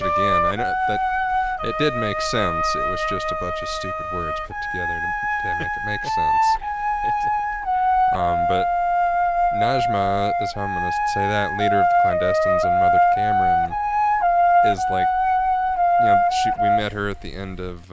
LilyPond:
\new Staff \with { instrumentName = "flute" } { \time 4/4 \tempo 4 = 114 d''4 fis''2 dis''4~ | dis''1~ | dis''8 gis''2. a''8~ | a''8 gis''2 fis''4 f''8~ |
f''1 | gis''2 f''4 dis''4 | f''4 fis''4 gis''4 f''4 | fis''2 f''4 fis''8 f''8 | }